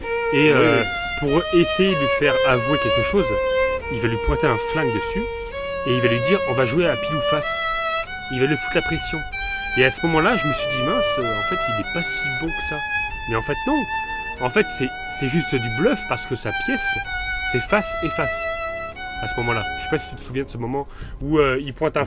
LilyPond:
\new Staff \with { instrumentName = "violin" } { \time 4/4 \tempo 4 = 95 ais'4 f''4 dis''4 cis''8 c''8 | cis''4 c''4 ais'2~ | ais'8. cis''2 d''4 e''16~ | e''8. fis''2 g''4 fis''16~ |
fis''16 e''8 d''4 e''4 fis''4 gis''16~ | gis''8. a''2 fis''4~ fis''16~ | fis''2 g''4 fis''4 | e''2 fis''2 | }